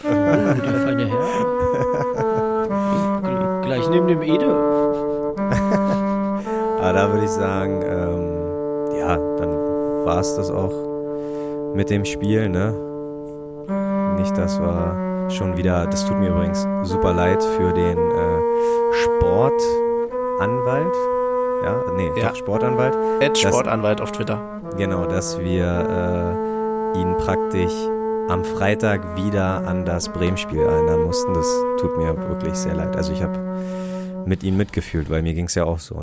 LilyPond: \new Staff \with { instrumentName = "bassoon" } { \time 4/4 \tempo 4 = 56 d'8 cis'8 b4 a8 g8 fis8 e8 | d4 g4 a4 d4~ | d1~ | d8. g4 fis4 g4 a16~ |
a8. ais2 b4~ b16~ | b4 a4 gis4 e4 | a2. gis8 fis8 | gis8 ais8 b4 fis2 | }